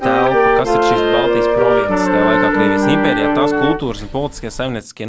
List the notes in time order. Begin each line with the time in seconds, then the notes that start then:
0.00 C4 G4 D#5 G5
0.29 A#3 D5
0.63 A3 F4 C5 F5
0.96 D#5
1.22 A#3 D5
1.54 G4 A#4
1.88 F#3 D4 A4
2.04 C5
2.51 G3 A#4
2.80 G4
3.15 D3 A4
3.49 F#4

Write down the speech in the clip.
telpa, kas ir šīs Baltijas provinces, tajā laikā Krievijas impērijā, tās kultūras un politiskie saimnieciskie